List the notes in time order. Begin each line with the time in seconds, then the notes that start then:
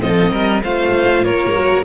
0.00 F3 C4 A4 D#5
0.31 G3 A#4
0.63 A3 F4 C5 F5
1.23 A#3 A#4 C#5
1.54 F#4